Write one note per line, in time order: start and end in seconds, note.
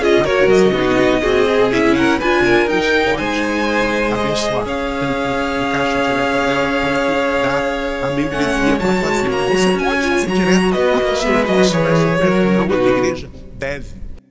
0.00 0.25 C#4
0.00 0.25 F4
0.00 0.23 G#4
0.00 0.24 D#5
0.23 0.46 A#3
0.23 0.74 F#4
0.23 0.72 A#4
0.23 0.49 C#5
0.46 0.71 F#3
0.46 1.71 D#5
0.72 1.22 B3
0.72 1.21 D#4
0.72 1.21 F#4
1.21 1.71 C4
1.21 1.46 F#4
1.21 1.94 G#4
1.47 1.71 G#4
1.71 2.20 C#4
1.71 2.20 E4
1.71 1.95 E5
1.95 2.18 A#4
1.95 2.19 F#5
2.18 2.66 D4
2.18 2.68 F4
2.18 2.43 B4
2.18 2.68 G#5
2.44 3.16 A#4
2.66 3.15 D#4
2.66 4.14 D#4
2.66 3.17 G5
3.16 4.65 G#3
3.16 4.63 C5
3.16 4.14 G#5
4.14 8.29 G#4
4.14 4.62 D#5
4.65 8.31 C#4
4.65 10.71 C#5
4.65 8.29 F5
8.29 8.55 A3
8.29 8.79 C#4
8.29 8.78 F#5
8.55 8.80 G#3
8.79 9.00 F#3
8.79 10.01 F#4
8.79 9.28 A5
9.00 9.25 G#3
9.27 9.50 A#3
9.27 9.78 A#5
9.50 9.74 F#3
9.74 10.23 C#4
9.74 10.27 G#5
10.03 10.27 F4
10.26 10.75 F#3
10.26 11.21 F#4
10.26 10.71 A#5
10.71 10.99 B3
10.71 12.17 B4
10.71 11.20 D#5
11.01 11.24 A#3
11.20 11.48 G#3
11.20 11.44 B3
11.20 11.44 E5
11.44 11.70 F#3
11.44 11.68 F#4
11.44 11.70 D#5
11.70 12.19 E3
11.70 12.19 G#4
11.70 12.68 C#5
12.19 12.70 F#3
12.19 12.55 F#4
12.19 12.68 A#4
12.58 12.67 E4
12.67 13.19 B2
12.67 13.16 D#4
12.67 13.17 F#4
12.67 13.18 B4